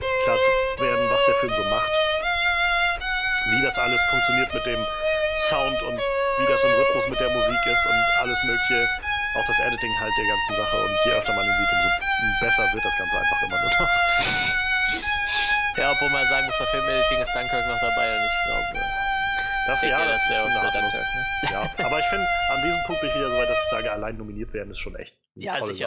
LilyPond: \new Staff \with { instrumentName = "violin" } { \time 4/4 \tempo 4 = 80 c''4 cis''4 dis''4 f''4 | fis''4 f''4 dis''2 | cis''4. dis''8 f''4 fis''4 | gis''4 ais''4 dis''4 f''4 |
g''4 gis''4 f''4 fis''4 | gis''4 fis''4 dis''4 f''4~ | f''4 g''2.~ | g''4 f''4. dis''4. | }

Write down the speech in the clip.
klar zu werden, was der Film so macht. Wie das alles funktioniert mit dem Sound und wie das im Rhythmus mit der Musik ist und alles Mögliche. Auch das Editing halt der ganzen Sache. Und je öfter man ihn sieht, umso besser wird das Ganze einfach immer nur noch. Ja, obwohl man sagen muss, bei Filmediting ist Dunkirk noch dabei und ich glaube. Das, denke, ja, das, das ist schon eine Dunkirk, ne? Ja, aber ich finde, an diesem Punkt bin ich wieder so weit, dass ich sage, allein nominiert werden ist schon echt eine ja, tolle sicher.